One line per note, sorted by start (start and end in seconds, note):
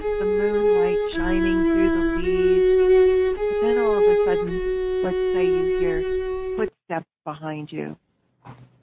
0.00 1.11 G#4
1.13 2.23 E4
2.23 3.34 F#4
3.36 4.47 G#4
4.47 6.68 F#4